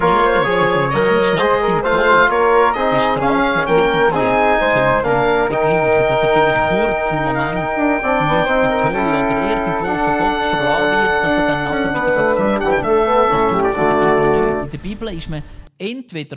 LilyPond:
<<
  \new Staff \with { instrumentName = "oboe" } { \time 4/4 \tempo 4 = 131 cis''2 dis''2 | f''4 cis''4 dis''4 f''4 | g''4 gis''2 f''4 | g''1 |
f''8 g''2.~ g''8~ | g''4. fis''2~ fis''8~ | fis''2. e''8 fis''16 g''16 | e''4.~ e''16 d''2~ d''16 | }
  \new Staff \with { instrumentName = "flute" } { \time 4/4 ais'8 c''8 cis''2 c''8 ais'8 | c''4 ais'4 gis'2 | ais'4 gis'4 c''4 ais'4~ | ais'1~ |
ais'4. d''4 c''8 ais'8 a'8~ | a'1~ | a'2 b'4. g'8 | a'4. g'8 fis'2 | }
  \new Staff \with { instrumentName = "trombone" } { \time 4/4 f'4 gis'4 ais'4 gis'4 | f'2 dis'4 cis'4~ | cis'4 dis'2 d'4 | dis'1~ |
dis'4. d'4 dis'4 e'8~ | e'4. d'2~ d'8~ | d'1~ | d'8 b8 cis'4 a2 | }
  \new Staff \with { instrumentName = "bassoon" } { \time 4/4 ais4 f4 fis4 gis4 | a4 ais4 c'4 cis'4 | ais4 c'4 gis4 ais4 | dis2.~ dis8 dis'8~ |
dis'4 d'8 c'8 b8 c'4 cis'8~ | cis'4. d'2 d8~ | d8 d'4 cis'8 b8 a8 g8 e8 | a4 a,4 d2 | }
>>